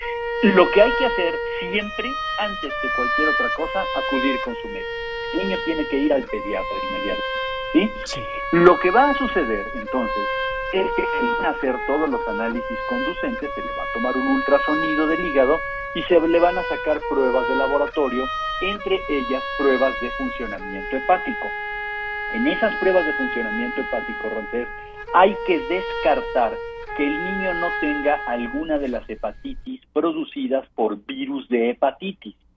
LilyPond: \new Staff \with { instrumentName = "oboe" } { \time 4/4 \tempo 4 = 67 ais'2 dis''4 d''4 | c''4 ais'2 c''4~ | c''4 cis''2 c''4 | ais'4 gis'8 ais'8 c''4 cis''4~ |
cis''2 b'4 ais'4 | dis''4 cis''2 gis'4~ | gis'1 | ais'2 gis'2 | }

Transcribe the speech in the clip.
Lo que hay que hacer siempre, antes que cualquier otra cosa, acudir con su médico. El niño tiene que ir al pediatra inmediatamente. ¿sí? Sí. Lo que va a suceder entonces es que se van a hacer todos los análisis conducentes, se le va a tomar un ultrasonido del hígado y se le van a sacar pruebas de laboratorio, entre ellas pruebas de funcionamiento hepático. En esas pruebas de funcionamiento hepático, Rancés, hay que descartar que el niño no tenga alguna de las hepatitis producidas por virus de hepatitis,